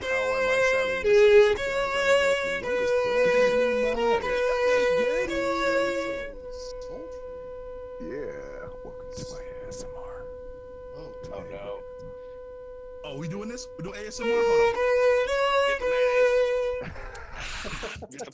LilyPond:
\new Staff \with { instrumentName = "violin" } { \time 4/4 \tempo 4 = 114 c''2 gis'4 cis''4~ | cis''4 b'2~ b'8 ais'8 | b'2 cis''2 | b'1~ |
b'1~ | b'1~ | b'2. ais'4 | b'4 cis''4 b'2 | }